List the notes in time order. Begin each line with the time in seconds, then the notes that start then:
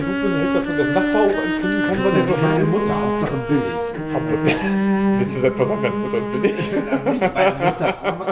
0.00 C#4
0.64 D4
1.32 D#4
1.61 D4
1.96 C4
2.28 A#3
2.60 G#3
3.28 A#3
3.97 D#3
4.59 G3
5.25 G#3